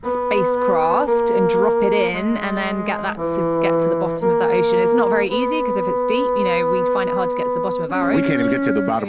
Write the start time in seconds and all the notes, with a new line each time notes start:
0.03 B3
1.05 A#3
2.12 G#3
3.16 E3
4.20 A#3
5.29 B3
7.88 C#4